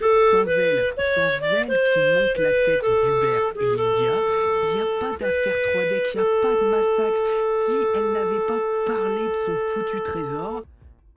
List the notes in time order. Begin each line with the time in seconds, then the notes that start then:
0.01 A4
0.46 B4
0.97 C#5
1.41 D5
1.68 C5
2.36 B4
2.82 A4
3.55 G#4
3.76 A4
5.20 B4
6.14 A4